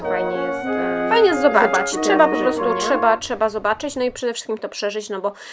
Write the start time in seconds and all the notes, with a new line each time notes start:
0.00 A#3 D#4 C#5 F#5
0.33 C#4
0.62 C4 G#4 D#5
1.29 C#4 C#5 F5
1.91 D#4 F#4 A#4 D#5
2.55 A#3 F4 C#5